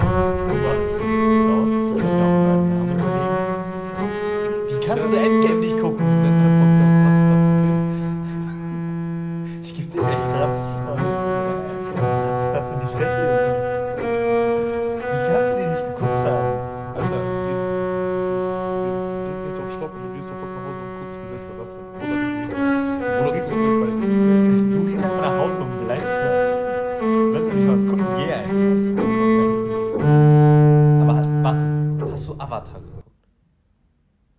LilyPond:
\new Staff \with { instrumentName = "double bass" } { \time 4/4 \tempo 4 = 60 fis8 gis8 a4 f4 fis4 | gis4 a4 e2~ | e2 b,4 fis4 | b,4 b4 ais4 b4 |
b,4 fis2.~ | fis2 d'8 cis'8 b8 a8 | g4 fis4 b4 a8 g8 | fis8 g8 a4 d2 | }